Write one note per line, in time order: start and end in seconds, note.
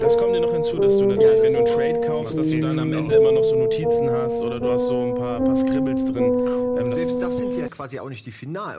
0.00 0.76 A#3
0.77 1.15 G3
1.16 1.53 A3
1.53 2.29 A#3
2.29 3.06 D#3
3.08 3.82 A3
3.82 4.59 A#3
4.60 5.37 B3
5.37 6.14 C4
6.17 7.68 B3